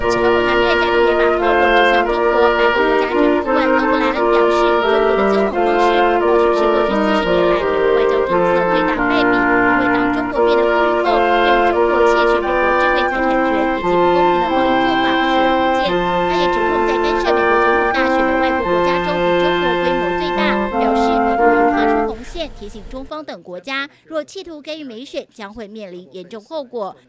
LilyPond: <<
  \new Staff \with { instrumentName = "flute" } { \time 4/4 \tempo 4 = 87 d''4. dis''8 f''4 d''4 | ais'4 c''4 d''4 e''4 | f''4 d''4 dis''8 d''8 c''4~ | c''4 ais'2 d''4 |
f''4 d''4 g''2 | a''4 g''2 a''4~ | a''4 g''2 a''4~ | a''2 f''2 | }
  \new Staff \with { instrumentName = "oboe" } { \time 4/4 ais'2 c''4 ais'4~ | ais'4 a'16 ais'16 a'8 ais'2 | c''4 ais'2. | a'4 f'2 ais'4 |
c''4 ais'4 d''4 c''4~ | c''1~ | c''4 d''4 c''2~ | c''2. f'8 g'8 | }
  \new Staff \with { instrumentName = "clarinet" } { \time 4/4 f'1 | g'8 f'8 dis'4 f'4 g'4 | f'2 dis'8 f'8 g'4 | f'8 dis'8 d'2 f'4~ |
f'2. e'4 | f'4 e'2 f'4~ | f'2 e'4 f'4~ | f'2 c'4 d'4 | }
  \new Staff \with { instrumentName = "bassoon" } { \time 4/4 ais,4 ais4 a4 ais4 | dis'8 d'8 c'4 ais4 a8 g8 | a4 ais8 a8 g8 f8 dis4 | f4 ais,2 ais4 |
a4 ais4 b4 c'4 | f4 c4 c'4 f4 | a4 ais4 c'4 f4~ | f4. g8 a4 ais8 a8 | }
>>